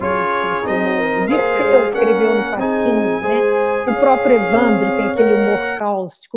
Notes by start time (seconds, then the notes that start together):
0.00 C#4 F4 G#4 C#5
0.63 C4 D#4 D#5
0.96 A#4
1.27 A#3 G#4 C5 F5
1.62 G#3
1.92 A#3 C#4 A#4 F#5
2.56 C4 D#4 G#4 G#5
3.22 G#3 G#4 C5
3.87 C#4 C#5 F5
4.54 C4
5.15 A#3 A#4 F#5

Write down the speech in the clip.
muito senso de humor. O é Dirceu é escreveu no Pasquim, né? O próprio Evandro tem aquele humor cáustico.